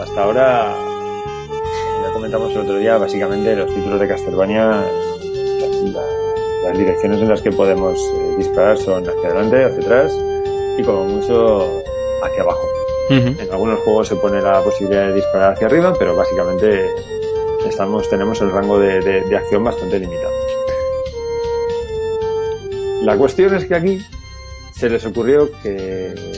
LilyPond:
\new Staff \with { instrumentName = "horn" } { \time 4/4 \tempo 4 = 81 gis'2 a'4 g'4~ | g'2 a'4 g'4 | a'2 g'2 | a'4 g'2. |
c''2 ais'4 c''4 | d''4 c''4. ais'8 a'4 | ais'2. c''4~ | c''8 ais'4 a'4 g'4 fis'8 | }